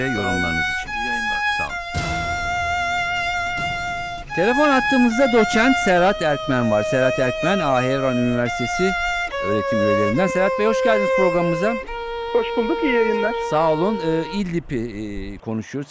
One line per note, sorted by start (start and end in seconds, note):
0.00 0.85 F#5
0.87 1.69 G#5
1.69 4.22 F5
4.29 5.10 G#5
5.10 5.94 F5
5.95 8.45 D#5
8.45 9.29 F5
9.31 10.14 C#5
10.14 11.83 C5
11.87 14.40 A#4